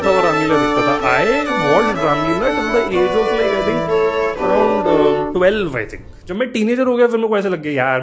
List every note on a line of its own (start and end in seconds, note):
0.00 0.49 C#4
0.00 1.45 A4
0.00 0.48 E5
0.00 0.51 A5
0.48 0.97 D4
0.48 0.97 D5
0.48 0.75 F#5
0.75 0.99 G5
1.00 1.47 C#4
1.00 1.45 E5
1.00 1.45 A5
1.45 1.92 B3
1.45 1.97 D4
1.45 1.94 D5
1.45 1.93 F#5
1.92 2.40 C#4
1.92 2.43 E4
1.92 2.92 A4
1.92 2.41 E5
2.41 2.66 D4
2.41 2.68 D4
2.41 2.89 F#5
2.66 2.92 C#4
2.66 2.90 E4
2.91 3.16 B3
2.91 3.40 F#4
2.91 3.87 B4
2.91 3.88 D5
3.17 3.40 A3
3.40 3.64 G3
3.40 4.36 E4
3.64 3.86 E3
3.86 4.34 A3
3.86 4.35 A4
3.86 4.35 C#5
4.35 4.63 B3
4.35 5.35 D4
4.35 4.85 G4
4.35 4.83 B4
4.64 4.85 C#4
4.85 5.33 D4
4.85 5.34 F#4
4.85 5.33 A4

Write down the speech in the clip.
था और रामलीला दिखता था। I watch Ramlila till the age of like I think around twelve I think जब मैं टीनेजर हो गया फिर मेरे को ऐसा लग गया यार